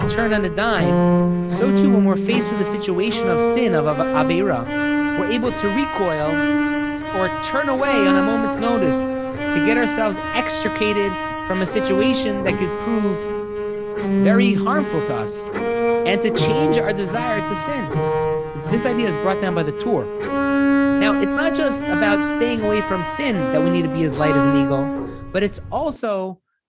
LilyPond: \new Staff \with { instrumentName = "double bass" } { \time 4/4 \tempo 4 = 77 gis4 f4 g4 gis4 | ais4 c'4 d'4 dis'4 | d'4 dis'4 cis'4 c'4 | d'4 dis'2 c'4 |
gis2 g4 gis4 | ais4 dis4 dis'4 dis4 | gis2 cis'2 | d'4 dis'4 c'4 cis'4 | }